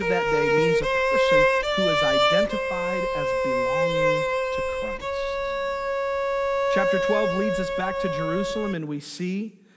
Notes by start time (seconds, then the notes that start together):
0.00 A#4
0.81 C5
1.62 D5
2.49 C5
5.00 C#5